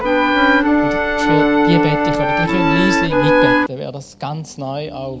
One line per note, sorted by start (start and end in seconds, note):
0.00 0.32 B3
0.00 2.44 D4
0.00 0.61 B4
0.00 0.64 G5
0.33 0.64 C#4
0.62 1.25 D4
0.62 3.07 A4
0.62 2.17 F#5
1.25 1.86 D3
1.87 2.47 D4
2.19 2.47 G5
2.44 3.08 C#4
2.44 3.05 E4
2.44 3.09 A5
3.07 3.66 B3
3.07 3.66 D4
3.07 3.66 B4
3.07 3.66 G#5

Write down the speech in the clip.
hat. Und für die bete ich, oder die können leise mitbeten, wer das ganz neu auch